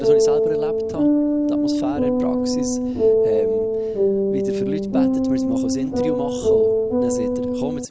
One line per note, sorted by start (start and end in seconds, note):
0.00 0.95 A3
0.95 1.94 D4
1.97 2.95 B3
2.97 3.94 A3
3.94 4.92 G3
4.92 5.90 C4
5.92 6.42 B3
6.42 6.90 A3
6.90 7.85 B3